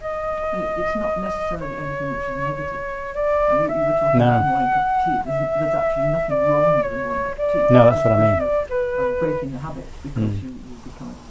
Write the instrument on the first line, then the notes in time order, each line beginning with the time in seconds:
flute
0.00 D#5
1.60 C#5
3.14 D5
3.68 E5
4.19 F#5
5.25 E5
6.29 D5
6.82 C#5
7.37 D5
7.89 E5
8.39 D5
8.69 B4